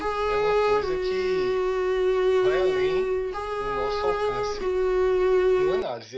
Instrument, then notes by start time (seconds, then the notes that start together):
viola
0.00 G#4
0.82 F#4
3.33 G#4
4.61 F#4